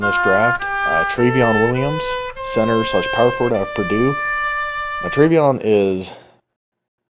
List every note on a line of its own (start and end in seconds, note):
0.00 0.59 F4
0.59 1.17 G4
1.17 1.73 A4
1.73 2.32 B4
2.35 3.53 C5
3.53 5.29 D5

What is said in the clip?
this draft, uh, Trevion Williams, center slash power forward out of Purdue. Now, Trevion is,